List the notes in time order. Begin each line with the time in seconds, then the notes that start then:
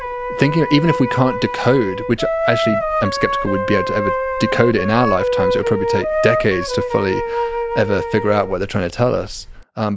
0.00 B4
2.18 E5
2.81 D#5
3.02 C#5
3.45 C5
4.76 C#5
5.18 B4
5.61 A#4
6.01 D#5
6.49 C#5
6.68 B4
6.89 A#4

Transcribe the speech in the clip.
thinking even if we can't decode, which actually I'm skeptical we'd be able to ever decode it in our lifetimes, it would probably take decades to fully ever figure out what they're trying to tell us. Um,